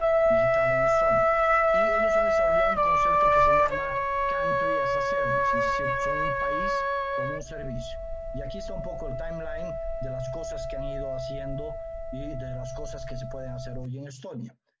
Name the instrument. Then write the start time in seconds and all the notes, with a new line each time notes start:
flute
0.00 E5
2.76 D5
3.70 C#5
7.39 E5